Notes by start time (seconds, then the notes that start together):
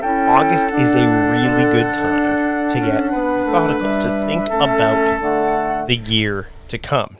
0.00 C#4 E4 A4 G5
0.69 D4 F#5
1.41 D3
2.09 D4
2.79 C#4
3.11 B3 B4
3.45 A3
3.79 G3 E5
4.49 A3 C#4 A4
5.19 D3 A3 F#5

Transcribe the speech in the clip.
August is a really good time to get methodical, to think about the year to come.